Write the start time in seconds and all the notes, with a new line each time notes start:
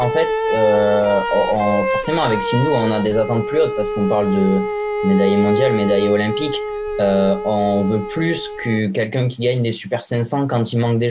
0.00 A4
1.03 A#4
1.59 C5
2.04 A#4
3.11 G#4